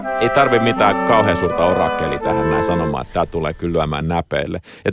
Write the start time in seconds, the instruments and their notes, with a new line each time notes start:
0.00 clarinet C4, bassoon C4, oboe G4, flute E5
0.74 bassoon F#3, oboe A4, flute D5
1.48 bassoon G#3, clarinet B3, oboe B4
2.20 bassoon A3, clarinet E4, oboe A4, flute C5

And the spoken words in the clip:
Ei tarvi mitään kauhean suurta orakeli tähän näin sanomaan, että tämä tulee kyllyämään näpeille ja